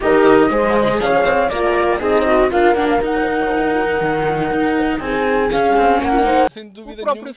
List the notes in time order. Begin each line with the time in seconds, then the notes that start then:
0.00 D#4 G4 A#4 D#5
0.50 G#3 G#4 C5
1.00 C#4 C#5 F5
1.24 C4
1.49 A#3 F4 A#4 D5
1.99 C4 D#4 G#4 D#5
2.26 F#4
2.50 D4 F4 A#4 F5
2.74 A#3 D4 F#5
2.89 F5
3.01 D#4 F#5
4.00 D#3
4.50 D#4
4.99 C4 G#4 G#5
5.51 C#4 F5
5.77 C4
6.01 A#3 A#4 F#5
6.24 D#4 C5